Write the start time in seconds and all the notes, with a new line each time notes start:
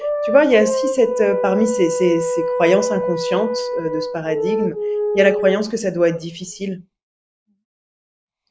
0.00 D5
0.50 C5
0.96 B4
4.26 A4
4.72 G#4